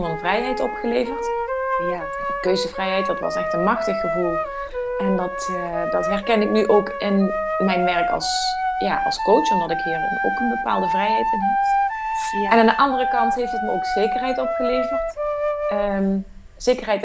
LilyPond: \new Staff \with { instrumentName = "flute" } { \time 4/4 \tempo 4 = 121 gis'2 ais'4 c''4 | cis''4 b'8 cis''4 dis''4 e''8~ | e''8 dis''8 cis''8 b'4 cis''4 dis''8~ | dis''8 cis''2 dis''4 f''8~ |
f''8 fis''4. g''8 a''4 g''8~ | g''4. a''4. g''4 | a''2 g''4 fis''4~ | fis''4 e''4. d''4. | }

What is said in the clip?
van vrijheid opgeleverd. Ja, Keuzevrijheid, dat was echt een machtig gevoel. En dat, eh, dat herken ik nu ook in mijn werk als, ja, als coach, omdat ik hier ook een bepaalde vrijheid in heb. ja. En aan de andere kant heeft het me ook zekerheid opgeleverd. Ehm, zekerheid